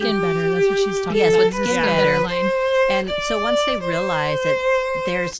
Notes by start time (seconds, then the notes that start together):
0.00 G4
1.13 A4
1.51 B4
2.28 C5
3.07 D5
3.80 C5